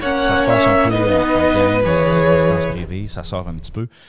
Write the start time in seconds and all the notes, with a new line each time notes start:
0.00 A#3 C#4 C#5 F#5
0.49 E5
0.90 B3 D#4 B4 D#5
1.83 E3 G#4 C#5